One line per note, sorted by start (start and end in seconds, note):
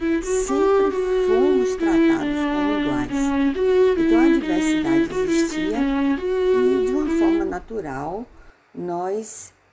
0.00 0.22 E4
0.23 0.45 F#4
0.47 0.91 G4
0.91 1.78 F#4
1.79 2.19 E4
2.19 3.07 D4
3.09 3.53 C#4
3.55 3.96 F#4
3.96 4.40 E4
4.41 4.85 D#4
4.85 5.06 E4
5.11 5.27 F#4
5.27 5.49 E4
5.51 5.73 D#4
5.74 6.17 C#4
6.17 7.05 F#4
7.06 7.50 E4